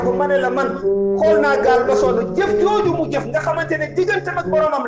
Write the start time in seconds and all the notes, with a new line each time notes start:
0.00 F#3
0.81 G3
1.24 G#3
1.63 A#3
1.85 G#3
2.03 F#3
2.45 G#3
2.83 C#3
4.44 F#3